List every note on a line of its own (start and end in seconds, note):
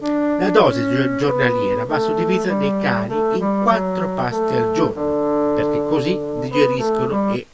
0.00 0.61 D4
0.65 1.24 C#4
1.24 1.86 B3
1.88 2.47 A3
2.47 3.08 G3
3.08 3.39 A3
3.39 3.68 G3
3.68 4.29 F#3
4.29 4.91 A3
4.95 6.48 D3
6.50 6.77 B3
6.77 7.08 A3
7.10 7.36 G3